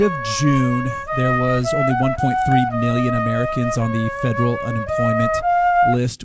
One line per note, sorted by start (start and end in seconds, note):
0.00 1.06 C#5
1.06 1.60 D#5
1.63 1.89 E5
1.89 2.02 F#5
2.02 2.15 E5
2.16 2.70 F#5
2.70 3.78 D#5
3.79 4.86 C#5
4.86 5.41 D#5
5.41 5.95 F5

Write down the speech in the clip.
of June, there was only 1.3 million Americans on the federal unemployment list,